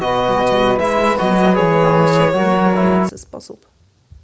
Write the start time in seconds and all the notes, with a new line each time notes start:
0.00 B2 F#4 B4 D#5
0.77 G#3 E4 E5
1.18 F#3 F#4 D#5
1.54 E3 G#4 C#5
2.32 F#3 F#4 A#4
2.75 E4